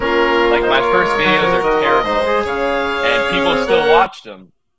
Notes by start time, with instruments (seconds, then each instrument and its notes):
0.00 bassoon A#3, trombone C#4, violin F4, oboe A#4
0.62 trombone D#4, oboe C5
0.78 trombone F4, violin A#4, oboe C#5
1.01 bassoon G#3
1.23 bassoon F#3, trombone F#4
1.40 bassoon F3
1.62 bassoon D#3, oboe D#5
1.84 trombone F4
2.03 bassoon G#3, trombone D#4, violin C5
2.25 trombone G#4
2.44 bassoon C#3, violin C#5, oboe F5
3.28 bassoon C#4
3.48 bassoon C4
3.66 bassoon A#3, trombone A#4, oboe F#5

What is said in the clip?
Like my first videos are terrible and people still watch them.